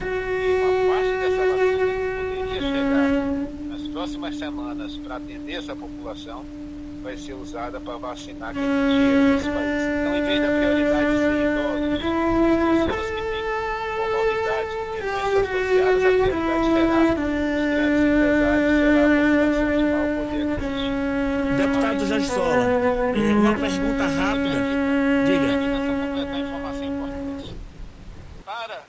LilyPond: \new Staff \with { instrumentName = "cello" } { \time 4/4 \tempo 4 = 70 fis'2. cis'4 | d'1~ | d'2 cis'4 d'4~ | d'2 e'4 a'4~ |
a'4. g'8 fis'4 e'4 | d'1 | cis'2 b4 gis8 cis'8~ | cis'1 | }